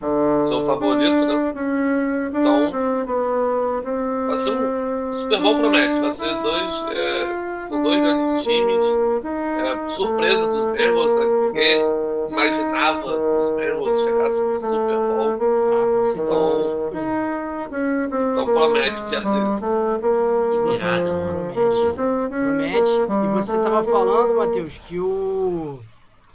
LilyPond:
\new Staff \with { instrumentName = "bassoon" } { \time 4/4 \tempo 4 = 78 d4 d'4 cis'4 d'8 c'8 | b4 c'2 d'4 | e'4 f'4 d'4 ais4 | dis'4 a4 ais4 dis4 |
dis'4 dis4 ais4 a4 | ais4 dis4 dis'4 cis'8 c'8 | ais8 gis8 g8 a8 ais4 f4 | ais8 c'8 cis'8 ais8 g8 a8 ais4 | }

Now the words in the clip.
seu favorito, né? Então, vai ser um. O Super Bowl promete, vai ser dois. É, são dois grandes times. É, surpresa dos Bengals, né? ninguém imaginava que os Bengals chegassem no Super Bowl. Ah, com certeza então, foi surpresa. Então promete dia 13. Que virada, mano. Promete. Virada. Promete. E você tava falando, Matheus, que o